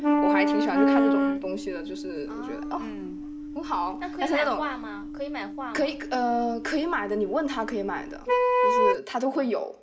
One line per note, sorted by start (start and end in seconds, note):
0.00 0.69 D4
0.69 1.37 C#4
1.37 8.26 D4
8.26 8.95 B4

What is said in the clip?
我还挺喜欢去看这种东西的，就是我觉得哦。很好，那可以买画吗？可以买画？可以，呃，可以买的。你问他可以买的，就是他都会有。